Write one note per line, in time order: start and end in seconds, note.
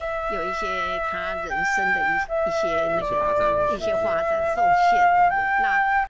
0.00 1.49 E5
1.49 2.25 G5
2.28 3.00 E5
3.00 3.76 D5
3.80 4.55 E5
4.55 5.30 F5
5.30 6.06 G5